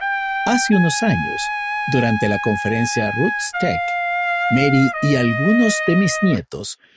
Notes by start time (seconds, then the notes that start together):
0.00 G5
0.71 G#5
3.53 F5
4.93 D#5